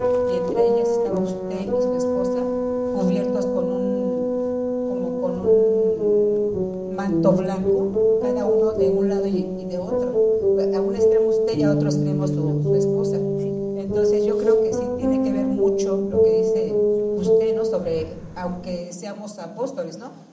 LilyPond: \new Staff \with { instrumentName = "tuba" } { \time 4/4 \tempo 4 = 108 b4 ais4 fis4 b4~ | b1~ | b4.~ b16 a4 gis4 fis16~ | fis8. e8 fis8 g8 a8 b8 a8 g16~ |
g8. fis4 b8 a8 g4 a16~ | a8. d2 g4~ g16~ | g4 gis4 a8 b8 c'4 | g4 a4 gis4 a4 | }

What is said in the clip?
Y entre ellas estaba usted y su esposa cubiertos con un, como con un manto blanco, cada uno de un lado y, y de otro. a un extremo usted y a otro extremo su, su esposa. Entonces yo creo que sí tiene que ver mucho lo que dice usted, ¿no? Sobre, aunque seamos apóstoles, ¿no?